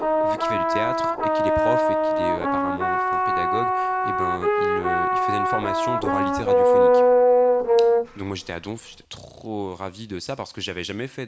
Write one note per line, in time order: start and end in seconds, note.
0.00 0.38 D#4
0.38 1.18 E4
1.19 2.40 D#4
2.42 2.79 C#4
2.79 4.40 F#4
4.41 4.82 G#4
4.83 5.63 F#4
5.63 6.03 E4
6.05 6.44 C#4
6.44 7.64 B3
7.64 8.04 A#3